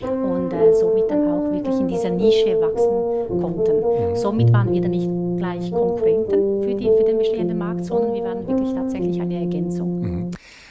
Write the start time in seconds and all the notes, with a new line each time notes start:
0.02 C4
0.58 A3
1.09 D4
1.64 C4
1.91 A#3
2.19 A3
2.75 A#3
3.30 F3
3.56 A3
3.82 A#3
4.37 A#2
4.65 F3
5.71 A#3
5.99 A3
6.27 G3
6.83 A3
7.37 F3
7.89 A#3
8.47 C4
8.98 F3